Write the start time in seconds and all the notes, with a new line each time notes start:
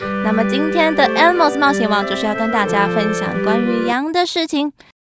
0.00 G3 G4 B4 D5
0.97 A3 C5
1.30 B3 D5
1.65 G3
1.97 C4 E5
2.31 A4 C5
2.48 A#4
2.61 F3 A4 D5
3.30 G3 G4 B4
3.63 F4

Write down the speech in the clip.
那么今天的 Animals 冒险王就是要跟大家分享关于羊的事情。